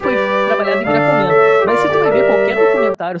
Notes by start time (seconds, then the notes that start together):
0.00 G3 G4 B4 D5
0.62 C#5 E5
0.84 D3 A4 D5 F5
1.25 A3 C#5 E5
1.59 G4
1.66 A#3 F4 D5
1.89 A3 G4
2.04 A4
2.10 G3 A#4 E5
2.53 A3 A4 C#5
2.76 G4